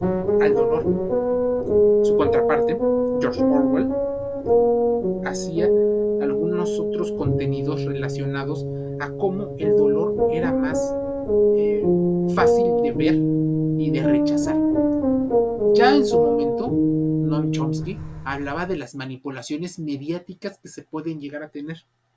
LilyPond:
\new Staff \with { instrumentName = "tuba" } { \time 4/4 \tempo 4 = 108 fis8 gis8 ais8 fis8 b4 gis4 | ais4 b4 c'4 cis'4 | ais4 fis4 gis2~ | gis4 cis2.~ |
cis4~ cis16 gis4 ais8 c'8 cis'8.~ | cis'16 gis4 f4 ais4 dis8.~ | dis4~ dis16 d'8. dis'8 d'8 c'8 ais8 | gis4 ais4 dis2 | }